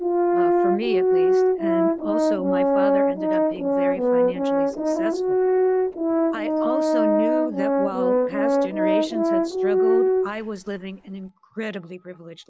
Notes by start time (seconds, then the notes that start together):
0.00 F4
0.81 F#4
1.58 E4
1.98 D#4
2.36 C#4
3.15 D#4
3.58 C#4
3.96 B3
4.33 C#4
4.76 D#4
4.95 E4
5.12 F#4
5.95 E4
6.34 D#4
7.51 C#4
7.91 B3
8.29 C#4
8.69 D#4
9.10 E4
9.50 F#4